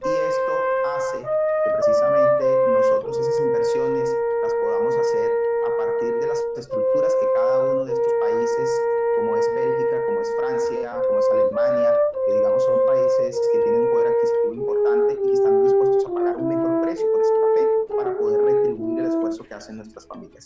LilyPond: \new Staff \with { instrumentName = "horn" } { \time 4/4 \tempo 4 = 99 c''2 dis''4 d''4 | c''4 ais'2.~ | ais'2. c''4~ | c''4 ais'2.~ |
ais'2 c''4 d''4 | c''2 ais'2 | gis'4 g'4. f'8 e'4 | a'4. gis'16 fis'16 gis'4 e'4 | }